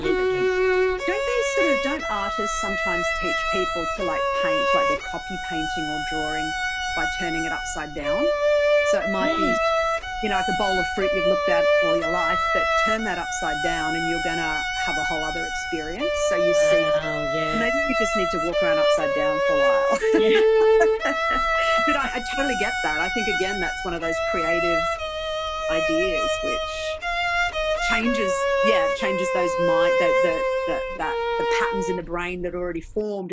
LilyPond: \new Staff \with { instrumentName = "violin" } { \time 4/4 \tempo 4 = 60 fis'4 cis''4 e''2 | cis''4 fis''2. | d''4 e''4 fis''4 d''4 | e''4 fis''2. |
d''4 e''4. d''8 cis''4 | a'4 e''4 fis''2 | e''4 dis''2 f''8 dis''16 f''16 | cis''4 c''2 ais'4 | }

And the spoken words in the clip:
think that, don't they sort of don't artists sometimes teach people to like paint like they're copy painting or drawing by turning it upside down? So it might yes. be you know, like a bowl of fruit you've looked at all your life, but turn that upside down and you're going to have a whole other experience. So you wow, see, yeah. maybe you just need to walk around upside down for a while. Yeah. but I, I, totally get that. I think, again, that's one of those creative ideas which changes yeah changes those mind that the, the that the patterns in the brain that are already formed